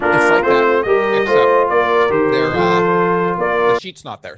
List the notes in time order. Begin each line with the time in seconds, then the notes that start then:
0.00 A#3 D4 F4 A#4
0.42 A3 C4 C5
0.82 G3 G4 A#4 D#5
1.26 A3 F4 C5
1.69 A#3 A#4 D5
2.09 D#3 G4 C5
2.52 F3 F4 A4
3.38 A#3 A#4 D5